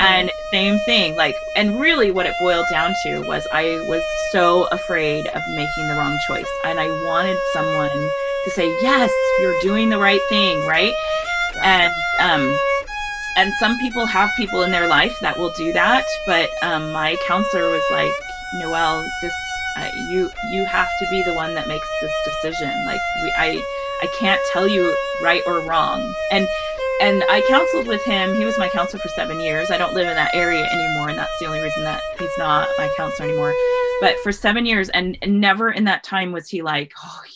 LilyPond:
\new Staff \with { instrumentName = "violin" } { \time 4/4 \tempo 4 = 56 dis''2 f''4 dis''4~ | dis''4 f''4 cis''2 | c''4 cis''4 dis''8 f''16 fis''16 f''8 cis''8 | gis''4 fis''8 f''8 dis''2 |
cis''4 fis''2 f''4 | dis''4 f''4 cis''2 | dis''4 c''4 cis''4 dis''4 | f''4 dis''4 cis''4 b'4 | }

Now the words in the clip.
And same thing, like, and really, what it boiled down to was I was so afraid of making the wrong choice, and I wanted someone to say, "Yes, you're doing the right thing," right? Yeah. And um, and some people have people in their life that will do that but um, my counselor was like Noelle this uh, you you have to be the one that makes this decision. Like we i i can't tell you right or wrong. And and i counseled with him. He was my counselor for seven years. I don't live in that area anymore and that's the only reason that he's not my counselor anymore. But for seven years and, and never in that time was he like oh